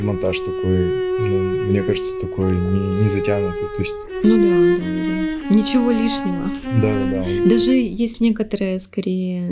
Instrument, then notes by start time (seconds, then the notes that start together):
viola
0.00 F#4
2.41 G#4
4.09 F#4
4.23 F4
4.80 D#4
5.41 C#4
6.63 C4
7.25 F4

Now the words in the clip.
монтаж такой, ну, мне кажется, такой не, не затянутый. То есть ну да, да, да, да. Ничего лишнего. Да, да, да. Он... Даже есть некоторая, скорее,